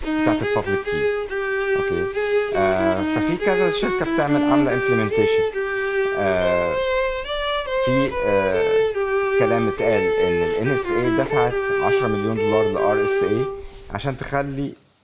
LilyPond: \new Staff \with { instrumentName = "violin" } { \time 4/4 \tempo 4 = 141 dis'4 gis'8 g'8 gis'4 g'4~ | g'4 gis'4 fis'8 e'8 dis'4 | gis'4 fis'8 e'8 d'4 g'4 | a'4 g'2 c''4~ |
c''4 d''4 c''4 b'4 | a'4 g'2 a'4~ | a'4 g'8 f'8 e'8 a'8 g'4~ | g'4 a'4 g'2 | }